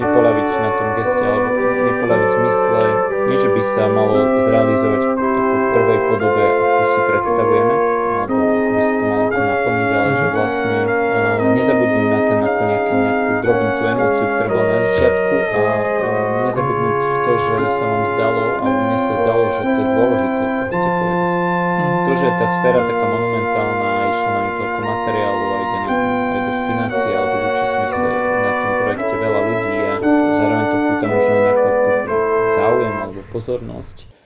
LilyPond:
<<
  \new Staff \with { instrumentName = "trumpet" } { \time 4/4 \tempo 4 = 58 d''1 | e''4 c''4 f''4 cis''4 | dis''4 f''4 fis''8 f''8 dis''4 | f''4 fis''8 f''8 dis''2 |
cis''4 f''4 g''2 | a''2 f''2 | ais''4 g''4 fis''4 d''4 | e''4 fis''4 e''8 d''8 c''4 | }
  \new Staff \with { instrumentName = "horn" } { \time 4/4 a'4 b'4 c''4 b'4 | c''4 g'4 c''4 ais'4 | gis'2 ais'4. gis'8~ | gis'4 cis''2 c''4 |
gis'2 cis''4 c''4~ | c''2 d''2~ | d''2 cis''4 b'4 | a'2 b'4 a'4 | }
  \new Staff \with { instrumentName = "trombone" } { \time 4/4 fis'4. g'8 a'4 g'4~ | g'4 e'4 f'2 | dis'4 cis'2 dis'4~ | dis'4 cis'4 ais'4 gis'8 fis'8 |
f'2. e'4 | f'1~ | f'2 fis'2 | e'4 d'4 b4 e'4 | }
  \new Staff \with { instrumentName = "tuba" } { \time 4/4 d'8 cis'8 b4 fis4 g4 | c'4. ais8 a4 ais4 | c'4 cis'4 ais4 c'4 | cis'8 c'8 ais8 gis8 fis4 gis4 |
cis4 cis'4 c'8 ais8 c'4 | f2 ais2~ | ais4 b4 ais4 b4 | cis'4 d'4 gis4 a4 | }
>>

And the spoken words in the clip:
nepolaviť na tom geste alebo nepolaviť v zmysle, nie že by sa malo zrealizovať ako v prvej podobe, akú si predstavujeme, alebo ako by sa to malo ako naplniť, ale mm-hmm. že vlastne uh, nezabudnúť na ten ako nejaký, nejakú drobnú tú emociu, ktorá bola na začiatku a uh, nezabudnúť to, že sa vám zdalo, alebo mne sa zdalo, že to je dôležité proste povedať. Mm-hmm. To, že tá sféra taká monumentálna a išlo na ňu toľko materiálu a ide na ňu aj dosť financií alebo zúčastňuje sa na tom projekte veľa ľudí a zároveň to púta možno aj nejakú akoby záujem alebo pozornosť,